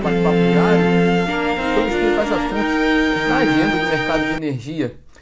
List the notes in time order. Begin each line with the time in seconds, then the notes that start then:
0.00 F3 C4 A4 F5
1.26 A#3 D4 A#4
1.56 C4 D#4
1.89 D4 F4
2.21 A#3 D4
2.49 D#4 G5
3.15 D#3
3.76 D#4